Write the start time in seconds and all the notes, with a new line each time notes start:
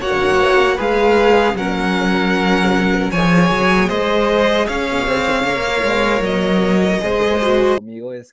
0.00 A#3 F#4 C#5 F#5
0.75 G#3 G#4 B4 F5
1.54 F#3 C#4 A#4 F#5
3.11 F3 G#4 C#5 G#5
3.49 F#3
3.88 G#3 C5 D#5
4.67 C#4 C#5 F5
5.06 C4
5.44 A#3 A#4
5.83 G#3
6.20 F#3 D#5
7.00 G#3 G#4 C5
7.41 F#4